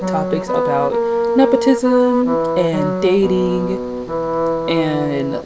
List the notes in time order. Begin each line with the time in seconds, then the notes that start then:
0.00 F#3
0.46 B3
0.90 A#3
1.83 B3
2.25 E3
2.71 F#3
3.20 B2
4.06 E3